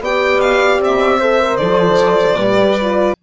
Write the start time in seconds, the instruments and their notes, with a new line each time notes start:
0.00 bassoon B3, horn G4, flute D5, violin G5
0.40 violin F5
0.78 bassoon C4, violin E5
1.19 horn A4, flute C5
1.40 horn A#4
1.56 bassoon F3, horn A4, violin D5
2.37 bassoon G3, horn G4, flute B4
2.81 horn F4